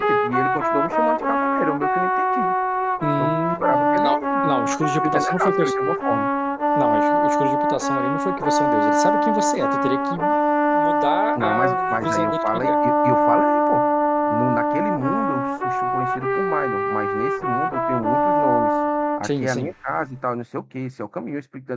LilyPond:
\new Staff \with { instrumentName = "trombone" } { \time 4/4 \tempo 4 = 100 gis'8 fis'8 e'8 dis'8 cis'4 fis'4~ | fis'4 e'4 d'4 cis'4 | fis'4 g'4 cis'4 d'4~ | d'4 cis'4 d'2 |
cis'4 d'2 fis'4 | e'4 d'2.~ | d'4 cis'4 fis'4 g'4~ | g'4 fis'8 e'8 d'2 | }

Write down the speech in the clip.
Que, e ele continuou me chamando de cavaleiro, eu meio que não entendi. Eu hum, esperava que ele não, o escudo de reputação não foi que de alguma forma. Não, o escudo de reputação ali não foi que você é um deus. Ele sabe quem você é. Tu teria que mudar Não, a mas, mas aí visão eu dele de falei, guerra. eu, eu falei, pô. No, naquele mundo eu sou conhecido por Minor, mas nesse mundo eu tenho muitos nomes. Aqui Sim, é a sim. minha casa e tal, não sei o que, esse é o caminho, eu explico, da,